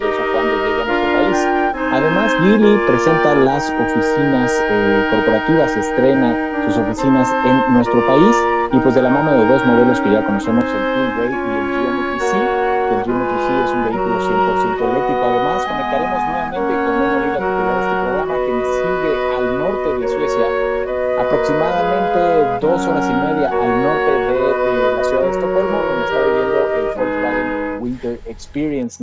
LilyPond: <<
  \new Staff \with { instrumentName = "flute" } { \time 4/4 \tempo 4 = 69 dis''4 f''8 g''8 gis''4. g''16 gis''16 | g''1 | a''4 ais''4 g''2 | gis''2 fis''4 gis''4 |
ais''4 fis''4 gis''4 fis''4~ | fis''4 dis''2 cis''4 | dis''4 f''4 fis''2 | dis''4 cis''4 dis''4 b'4 | }
  \new Staff \with { instrumentName = "oboe" } { \time 4/4 ais'2 c''4 d''4 | ais'1 | c''4 d''4 ais'2 | c''4 cis''2 b'4 |
ais'4 dis''2 cis''4 | ais'4 b'2 cis''4 | b'2 ais'4 cis''4 | b'4 ais'2 gis'4 | }
  \new Staff \with { instrumentName = "clarinet" } { \time 4/4 g'4 f'4 dis'4 f'4 | dis'1~ | dis'4 f'4 dis'2~ | dis'4 f'4 fis'4 f'4 |
fis'2 b4 cis'4 | fis'1~ | fis'4 gis'4 cis'4 fis'4~ | fis'2 g'4 dis'4 | }
  \new Staff \with { instrumentName = "bassoon" } { \time 4/4 dis'4 d'4 c'4 ais4 | dis2. dis'8 d'8 | c'4 ais4 dis'4 cis'4 | c'4 cis'4 ais4 gis4 |
fis4 b4 gis4 ais4 | fis4 b2 ais4 | b8 ais8 gis4 fis4 ais4 | b4 fis8 e8 dis4 gis4 | }
>>